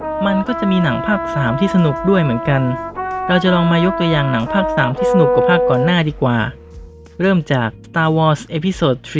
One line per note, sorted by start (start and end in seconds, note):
0.00 0.46 D#4
0.46 2.94 E4
2.96 3.45 F#4
3.45 4.44 E4
4.44 4.94 D#4
4.94 5.93 B3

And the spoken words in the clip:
มันก็จะมีหนังภาค 3 ที่สนุกด้วยเหมือนกัน เราจะลองมายกตัวอย่างหนังภาค 3 ที่สนุกกว่าภาคก่อนหน้าดีกว่า เริ่มจาก Star Wars Episode